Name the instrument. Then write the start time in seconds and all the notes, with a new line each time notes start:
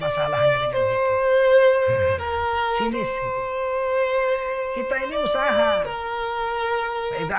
violin
0.00 D5
0.73 C5
2.18 A#4
2.92 C5
5.12 D5
5.84 A#4